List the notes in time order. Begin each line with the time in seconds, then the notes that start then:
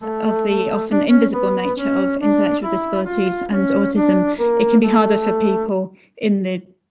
0.01 A3
0.89 D4
1.07 C#4
1.32 B3
1.76 C#4
2.19 D4
2.62 E4
3.04 F4
3.51 C#4
3.94 D4
4.37 A#3
4.81 A3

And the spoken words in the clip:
of the often invisible nature of intellectual disabilities and autism. It can be harder for people in the